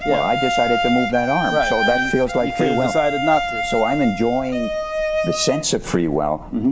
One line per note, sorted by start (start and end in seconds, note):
0.00 1.12 F5
1.12 2.25 G5
2.27 4.51 F5
4.51 5.64 D#5